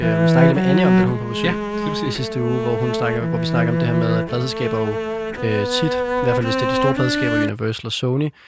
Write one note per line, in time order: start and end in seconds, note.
0.00 0.54 E3
0.55 1.07 F#3
1.07 2.14 G#3
2.17 3.20 A3
3.20 4.27 E3
4.27 5.34 A3
5.35 6.42 B3
6.42 6.95 C4
6.95 7.49 D4